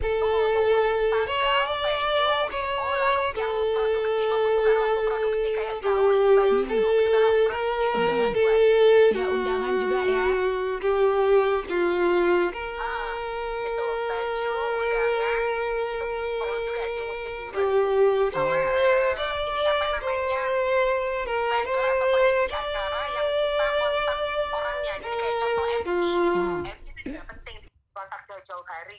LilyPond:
\new Staff \with { instrumentName = "violin" } { \time 4/4 \tempo 4 = 72 a'4. cis''8 d''4 cis''4 | a'2. g'4 | a'4 ais'4 a'4 fis'4~ | fis'4 g'4 f'4 ais'4~ |
ais'1~ | ais'4 g'4 c''4 d''4 | c''4. ais'8 c''4 d''4~ | d''2 ais'4 f'4 | }